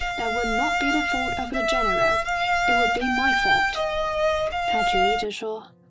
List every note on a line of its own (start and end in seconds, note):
0.00 1.50 F5
1.53 2.24 E5
2.24 2.99 F5
3.00 3.74 G5
3.74 4.49 D#5
4.51 5.25 F5